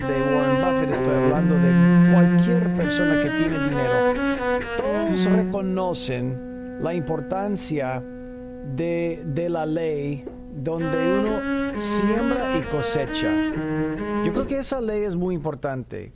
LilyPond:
\new Staff \with { instrumentName = "cello" } { \time 4/4 \tempo 4 = 133 c'2 c4 f4~ | f2~ f16 d'4 dis'8 cis'16~ | cis'16 b4 cis'8 b8 ais8 gis8 fis8.~ | fis16 b2.~ b8.~ |
b1~ | b1 | c'4 cis'4 gis4 cis'8 c'8 | ais4 dis'4 dis4 gis4 | }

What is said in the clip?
de Warren Buffett, estoy hablando de cualquier persona que tiene dinero, todos reconocen la importancia de, de la ley donde uno siembra y cosecha. Yo creo que esa ley es muy importante.